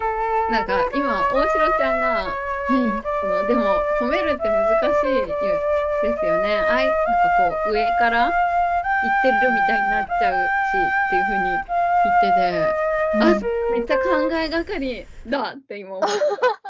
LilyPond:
\new Staff \with { instrumentName = "flute" } { \time 4/4 \tempo 4 = 134 a'4. b'8 cis''4 dis''4 | e''4 cis''4.~ cis''16 d''4~ d''16~ | d''4.~ d''16 e''4 d''8 c''8 d''16~ | d''4.~ d''16 dis''2 f''16~ |
f''8. dis''8 f''2~ f''8 g''16~ | g''2~ g''8 f''8 g''4~ | g''2 f''2 | dis''2 ais'4 c''4 | }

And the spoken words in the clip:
なんか、今、大城ちゃんが、はい。そのでも、褒めるって難しいよですよね。あい、なんかこう、上から言ってるみたいになっちゃうし、っていうふうに言ってて、あ、うんめっちゃ考えがかりだって今思う。